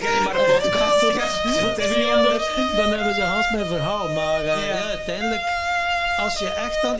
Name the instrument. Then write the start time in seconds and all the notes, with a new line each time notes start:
violin
0.00 A#4
0.32 C5
0.60 D5
1.18 D#5
1.79 D5
2.38 D#5
2.98 F5
3.58 D#5
5.19 F5
6.36 D#5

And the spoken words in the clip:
begin je maar een podcast. Tot- tot het is niet 200, anders. dan hebben ze Hans mijn verhaal. Maar eh, ja. uiteindelijk, als je echt dan